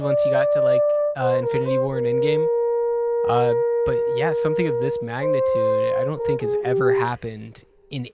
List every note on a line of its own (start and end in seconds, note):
0.00 1.18 D5
1.19 1.42 C5
1.42 1.64 A#4
1.64 1.88 C5
1.92 5.19 A#4
5.19 6.14 C5
6.16 6.39 A#4
6.39 6.62 G#4
6.62 7.10 G4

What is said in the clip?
once he got to like uh, Infinity War and Endgame. Uh, but yeah, something of this magnitude, I don't think has ever happened in